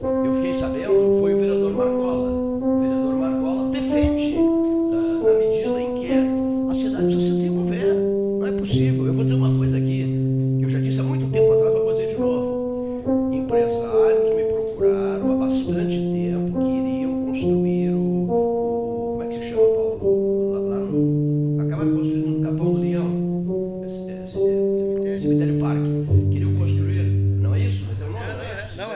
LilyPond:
\new Staff \with { instrumentName = "tuba" } { \time 4/4 \tempo 4 = 69 c'4 g4 b4 c'4~ | c'8 d'8 e'4 a8 b8 c'4 | f4 g4 c2~ | c4 a4 b4 c'8 ais8 |
a4 g8 c'8 f4 c'4 | f4 ais4. a8 g4 | d4 dis4 f4 fis4 | g4 d4 g,2 | }